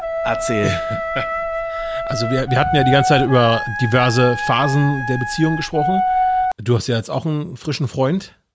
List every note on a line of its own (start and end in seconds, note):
0.00 2.43 E5
2.45 3.26 F#5
3.27 5.70 G#5
5.71 6.52 F#5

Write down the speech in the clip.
Erzähl. Also wir, wir hatten ja die ganze Zeit über diverse Phasen der Beziehung gesprochen. Du hast ja jetzt auch einen frischen Freund.